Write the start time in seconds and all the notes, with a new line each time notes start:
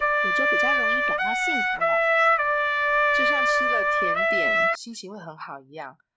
0.00 D5
1.18 F#5
1.80 E5
2.38 D5
4.15 E5